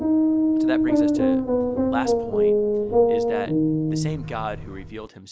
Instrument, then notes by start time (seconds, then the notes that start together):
tuba
0.00 D#4
0.88 D4
1.19 C4
1.47 B3
1.76 C4
2.05 A#3
2.31 G#3
2.91 A#3
3.46 D#3